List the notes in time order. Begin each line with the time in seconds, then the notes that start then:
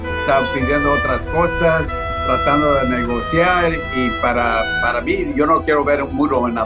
0.03 B4
0.60 D5
1.25 B4
1.87 E5
3.08 D#5
3.69 E5
4.37 F#5